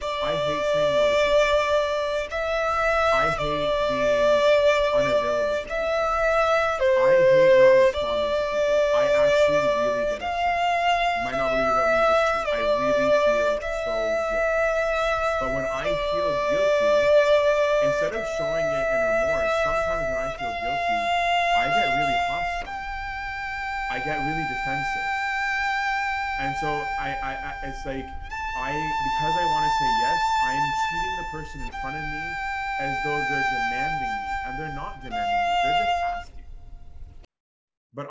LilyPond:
\new Staff \with { instrumentName = "violin" } { \time 4/4 \tempo 4 = 53 d''2 e''4 d''4~ | d''4 e''4 c''4 d''4~ | d''4 f''4 e''4 d''4 | e''2 d''2 |
e''2 f''2 | g''1~ | g''4 a''2. | g''2. f''4 | }